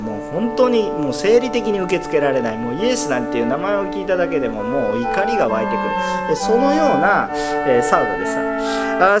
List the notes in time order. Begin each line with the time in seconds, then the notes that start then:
0.00 D3 D4 A4 F#5
2.76 D4
4.09 C#4
4.55 B3 B4
5.01 A3 G5
5.47 G3 C5 A5
5.93 F#3
6.35 B4 G5
6.41 G3
7.26 D3 A4 F#5
8.16 A3 C#4 E5
8.64 G4